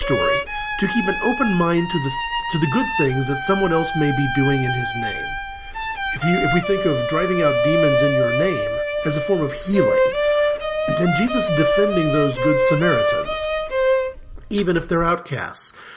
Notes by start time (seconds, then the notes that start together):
0.01 C#5
0.46 G#5
1.76 A#5
2.63 A5
3.08 G5
5.74 A5
5.96 G5
6.20 F5
6.63 D5
9.73 C5
10.12 D5
10.60 D#5
11.04 F5
11.27 D#5
11.48 D5
11.89 D#5
12.35 C5
12.80 D5
13.24 D#5
13.70 C5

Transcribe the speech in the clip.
story to keep an open mind to the to the good things that someone else may be doing in his name. If you if we think of driving out demons in your name as a form of healing, then Jesus is defending those good Samaritans, even if they're outcasts.